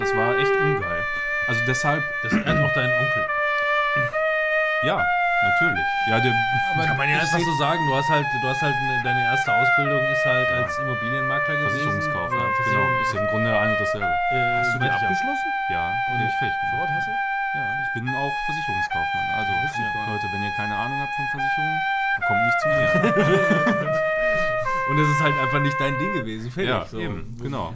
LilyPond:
\new Staff \with { instrumentName = "trumpet" } { \time 4/4 \tempo 4 = 73 g'4 d''2 dis''4 | d''4 dis''4 f''4 g''4~ | g''8 gis''8 ais''4 gis''4 g''8 f''8 | dis''4 d''2 c''4 |
dis''4 f''4 g''2~ | g''2 gis''4 g''4 | gis''2 g''4 f''8 dis''8 | d''4 dis''4 c''2 | }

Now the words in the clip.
Das war echt ungeil. Also deshalb, Das ehrt auch deinen Onkel. ja, natürlich. Ja, der, Kann man ja einfach so sagen. Du hast halt, du hast halt eine, deine erste Ausbildung ist halt als Immobilienmakler gewesen. Versicherungskaufmann. Versicherung, Genau, ist ja im Grunde ein und dasselbe. äh, Hast du die ja. abgeschlossen? Ja, die Und- habe ich fähig So gemacht. was hast du? Ja, ich bin auch Versicherungskaufmann. Also, Wusste ich Ja. gar nicht. Leute, wenn ihr keine Ahnung habt von Versicherungen, dann kommt nicht zu mir. Und es ist halt einfach nicht dein Ding gewesen. Fertig. ja, so. eben, genau.